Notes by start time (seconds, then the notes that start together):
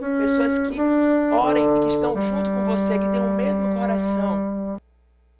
0.00 C#4
0.76 D4
1.41 D3
2.14 G3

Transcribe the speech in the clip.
Pessoas que orem e que estão junto com você, que têm o mesmo coração,